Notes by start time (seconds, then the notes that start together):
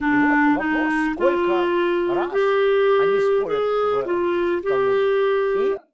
0.01 D4
0.58 D#4
1.17 F4
2.31 G4
3.46 G#4
4.04 F4
4.63 G4